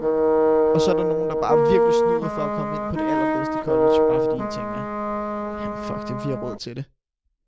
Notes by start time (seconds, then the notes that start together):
0.00 D#3
1.47 A#3
2.20 G#3
2.94 D#4
3.65 D#3
4.37 G#3